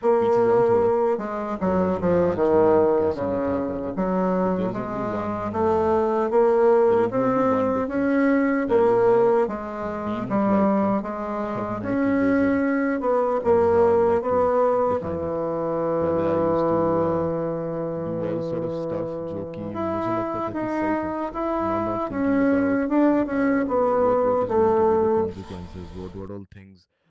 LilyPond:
\new Staff \with { instrumentName = "bassoon" } { \time 4/4 \tempo 4 = 76 ais4. gis8 fis8 f8 dis4 | cis4 fis4 gis4 a4 | ais4 c'4 cis'4 ais4 | gis4 g4 gis4 cis'4~ |
cis'8 b8 ais4 b4 e4~ | e1~ | e4 e'4 dis'4 e'4 | cis'4 d'8 cis'8 b4 a4 | }